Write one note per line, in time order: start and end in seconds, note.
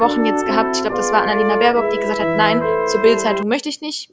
0.00 0.44 D4
0.00 0.88 F#4
0.00 0.86 A4
0.06 0.46 D4
0.46 0.89 C4
0.46 0.89 E4
0.88 1.29 B3
0.88 1.72 F4
0.88 1.30 G#4
0.88 1.74 D5
1.29 1.72 A3
1.29 1.72 A4
1.72 2.18 G#3
1.72 3.43 E4
1.72 3.02 B4
1.72 2.60 E5
2.19 2.61 E3
2.60 3.03 A3
2.60 3.43 C5
3.02 3.43 G3
3.02 3.23 A4
3.23 3.43 G4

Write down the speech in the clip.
Wochen jetzt gehabt. Ich glaube, das war Annalena Baerbock, die gesagt hat, nein, zur Bildzeitung möchte ich nicht,